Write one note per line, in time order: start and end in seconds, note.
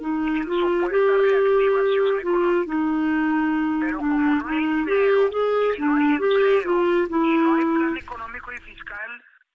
0.00 0.44 D#4
0.46 0.90 F4
0.90 2.22 G4
2.22 2.65 F4
2.65 3.97 D#4
3.97 4.41 D4
4.44 4.86 D#4
4.86 5.30 G4
5.30 5.74 G#4
5.78 6.18 D4
6.18 6.62 G4
6.63 7.07 F4
7.09 7.97 E4